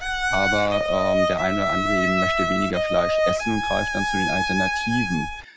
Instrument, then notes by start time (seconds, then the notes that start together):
violin
0.00 F#5
0.70 D#5
1.38 E5
2.73 D#5
3.39 G#5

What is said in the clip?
Aber ähm, der eine oder andere eben möchte weniger Fleisch essen und greift dann zu den Alternativen